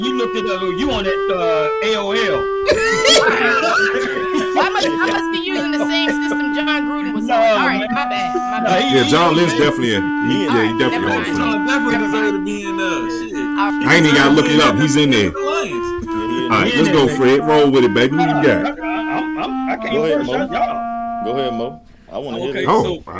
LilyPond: \new Staff \with { instrumentName = "clarinet" } { \time 4/4 \tempo 4 = 88 fis'4. g'8 a'4 g'4 | a'4. g'8 fis'4 e'4 | d'2. c'8 b8~ | b4. e'4 d'4 e'8~ |
e'8 d'2 e'4 d'8~ | d'2~ d'8 g'8 f'8 e'8~ | e'8 d'8 c'8 ais8 dis'8 d'4 dis'8~ | dis'8 c'8 a8 d'16 c'16 ais2 | }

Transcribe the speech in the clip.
you looked at uh, you on that uh, AOL. I must, I must be using the same system Jon Gruden was No, on. All right, man. my bad. My No, bad. he- Yeah, John Lynch definitely. A, he, He yeah, he there. definitely Never Hall of mind. John definitely deserve to be in uh shit. I ain't even gotta look it up. He's in there. the Lions. Yeah, he in All there. right, He let's go, Fred. Roll with it, baby. Who you got? I, I'm, I'm, I came Go ahead, first. Mo. Y'all. Go ahead, Mo. I want to hear Okay, it. Oh, so wow.